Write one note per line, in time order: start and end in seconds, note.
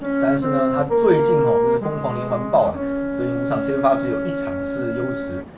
0.00 0.40 C#4
0.40 0.86 C4
0.89 1.80 A#3
1.80 2.71 G#3
2.73 5.44 C#4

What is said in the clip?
但是呢，他最近哦真是疯狂连环爆了，所以五场先发只有一场是优质。